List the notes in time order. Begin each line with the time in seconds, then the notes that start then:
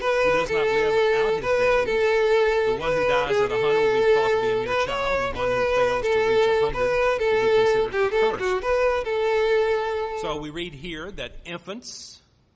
0.00 B4
0.48 A4
1.42 B4
1.85 A4
2.80 B4
3.27 G#4
3.49 A4
4.66 B4
4.86 C#5
5.35 B4
6.02 A4
6.74 B4
7.19 A4
7.92 G4
8.11 A4
8.39 F#4
8.62 B4
9.04 A4